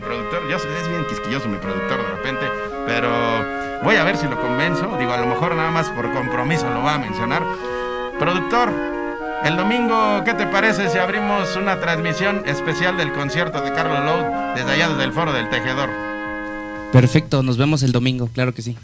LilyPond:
<<
  \new Staff \with { instrumentName = "flute" } { \time 4/4 \tempo 4 = 111 dis''1~ | dis''4 f''2. | dis''4 fis''4 gis''2 | fis''4 ais''4 gis''2~ |
gis''4 fis''2 f''8 dis''8 | f''8 fis''8 dis''2 cis''4~ | cis''8 dis''8 f''2 dis''8 cis''8 | c''1 | }
  \new Staff \with { instrumentName = "oboe" } { \time 4/4 c''2. cis''4 | c''4 cis''2 b'8 ais'8~ | ais'4 dis''8 cis''8 dis''4 gis'4 | cis''8 b'8 cis''8 ais'8 dis''4 cis''4 |
b'8 ais'2~ ais'8 gis'4 | cis''2 c''4 gis'4~ | gis'4 cis''4. c''8 ais'4 | gis'1 | }
  \new Staff \with { instrumentName = "clarinet" } { \time 4/4 gis'2. ais'4 | gis'1 | fis'8 f'8 dis'16 f'16 fis'4. f'8 dis'8 | cis'4 fis'2 f'4~ |
f'4 dis'4 cis'8 dis'8 f'4 | ais'2 gis'8 fis'8 f'4~ | f'8 fis'8 gis'4 cis'4 dis'4~ | dis'1 | }
  \new Staff \with { instrumentName = "bassoon" } { \time 4/4 gis2. g4 | gis4 cis'2 d'4 | dis'8 cis'8 b8 ais8 b8 gis8 cis'8 b8 | ais8 gis8 fis4 b4 cis'4 |
d'4 dis'4 ais8 c'8 cis'8 c'8 | ais8 gis8 fis4 gis4 cis4~ | cis4 cis'8 c'8 ais8 gis8 g4 | gis1 | }
>>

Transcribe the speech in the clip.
productor. Yo, es bien quisquilloso mi productor de repente, pero voy a ver si lo convenzo. Digo, a lo mejor nada más por compromiso lo va a mencionar. Productor, El domingo, ¿qué te parece si abrimos una transmisión especial del concierto de Carlos Loud desde allá, desde el foro del Tejedor? Perfecto, nos vemos el domingo, claro que sí.